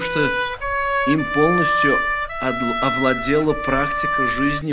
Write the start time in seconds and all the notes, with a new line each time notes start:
0.00 B4
0.60 C#5
1.17 D5
2.28 E5
3.48 D5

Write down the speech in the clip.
что им полностью овладела практика жизни